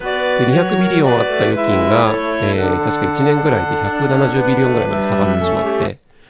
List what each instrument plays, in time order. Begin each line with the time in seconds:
0.00 cello B3, saxophone F#4, clarinet B4 D5
0.51 cello F#3, clarinet C#5
0.79 clarinet A#4
1.03 cello B3, clarinet B4 D5
1.28 cello A3
1.52 cello G#3, saxophone E4, clarinet E5
2.03 cello A3, clarinet A4 C#5
2.57 cello D3, saxophone D4, clarinet F#5
3.86 cello D4
4.10 cello C#4
4.34 cello B3, clarinet B4
4.63 cello A3
4.87 cello G3, clarinet E5
5.37 cello A3, saxophone C#4, clarinet A4
5.63 clarinet G4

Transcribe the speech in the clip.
で200ビリオンあった預金が、えー確か1年ぐらいで170ビリオンぐらいまで下がってしまって、